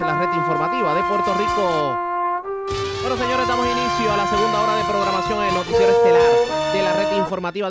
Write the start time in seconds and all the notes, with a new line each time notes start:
0.00 F4
2.43 G4
3.21 F4
5.69 A#3
6.48 D#4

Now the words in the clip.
la red informativa de Puerto Rico. Bueno, señores, damos inicio a la segunda hora de programación en el noticiero estelar de la red informativa